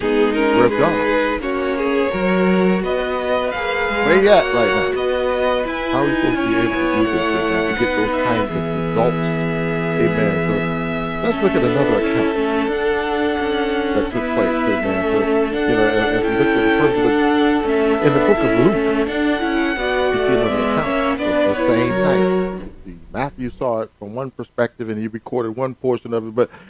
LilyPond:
<<
  \new Staff \with { instrumentName = "violin" } { \time 4/4 \tempo 4 = 85 gis'8 ais'8 b'4 cis''2 | dis''4 f''4 fis''4 dis''4 | gis''2 fis''4. e''8~ | e''1~ |
e''2 fis''2 | e''2 fis''4 g''4 | fis''4 e''2 fis''4~ | fis''4 e''4 d''8 cis''4. | }
  \new Staff \with { instrumentName = "violin" } { \time 4/4 dis'4 gis'4 fis'8 gis'8 ais'4 | b'2 cis''4 b'4~ | b'4 cis''2 b'4 | gis'1 |
a'1 | b'4 a'2.~ | a'1 | d''4. cis''8 b'4 ais'4 | }
  \new Staff \with { instrumentName = "viola" } { \time 4/4 b8 cis'8 dis'4 cis'4 fis'4~ | fis'4 gis'4 fis'2 | e'2. dis'4 | b1 |
cis'8 d'8 e'8 cis'8 d'2 | b4 cis'4 d'4 e'4 | d'4 cis'8 d'8 e'8 cis'8 d'8 e'8 | fis'4 b8 cis'8 d'8 e'8 fis'4 | }
  \new Staff \with { instrumentName = "cello" } { \time 4/4 gis2 ais4 fis4 | b4 ais8 gis8 ais4 b4 | e'8 dis'8 cis'8 b8 a4 b4 | e1 |
a8 b8 cis'8 a8 d'4 cis'4 | e'4 a4 d'4 cis'4 | d'4 a8 b8 cis'8 a8 d'8 cis'8 | b8 a8 gis8 ais8 b4 fis4 | }
>>